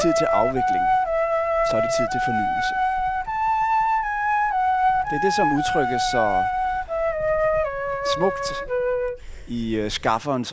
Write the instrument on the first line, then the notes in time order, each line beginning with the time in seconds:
flute
0.00 E5
0.53 F#5
1.05 E5
2.07 F#5
3.25 A5
4.02 G#5
4.51 F#5
5.04 G#5
5.55 F#5
6.88 E5
7.12 D#5
7.64 C#5
8.67 B4